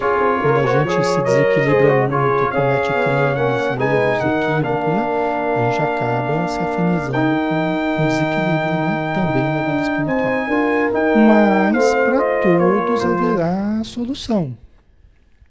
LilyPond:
<<
  \new Staff \with { instrumentName = "trumpet" } { \time 4/4 \tempo 4 = 143 cis''2. dis''4~ | dis''4 cis''4 f''2 | fis''4 gis''4 fis''4 f''4~ | f''1~ |
f''4 g''2.~ | g''1 | gis''2 g''2 | f''4 dis''4 cis''4 c''4 | }
  \new Staff \with { instrumentName = "horn" } { \time 4/4 gis'4 ais'8 c''8 cis''2 | c''4 gis'4 cis''2~ | cis''4 b'4 ais'2~ | ais'1~ |
ais'1~ | ais'1 | c''4 ais'2. | c''2~ c''8 ais'4 a'8 | }
  \new Staff \with { instrumentName = "trombone" } { \time 4/4 f'4. fis'8 gis'4 ais'4 | gis'8 fis'8 f'4 gis'2 | cis'4 dis'2 d'4~ | d'1~ |
d'4 dis'2.~ | dis'1~ | dis'4 f'4 dis'2 | c'4 f'2. | }
  \new Staff \with { instrumentName = "tuba" } { \time 4/4 cis'8 c'8 ais4 f4 fis4 | gis4 cis4 cis'4 b4 | ais4 gis4 dis4 ais4~ | ais1~ |
ais4 dis'2 dis4~ | dis2 dis'4 d'4 | c'4 d'4 dis'2 | a2 ais4 f4 | }
>>